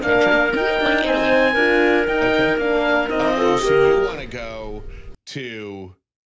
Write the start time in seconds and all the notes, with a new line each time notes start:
0.00 A#3 D4 A#4 F5
0.51 D#4 G5
0.80 D4
1.03 C4 C5 G#5
1.53 D4 F4 A#4
2.05 D#4 G5
2.57 A#3 D4 F5
3.09 C4 D#4 D#5
3.36 F4 A4
3.59 A#3 G4 A#4